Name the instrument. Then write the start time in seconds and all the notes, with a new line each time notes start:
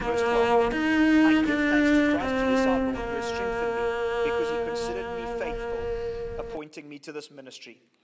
cello
0.00 A#3
0.72 D#4
1.46 D4
2.20 C4
2.94 A#3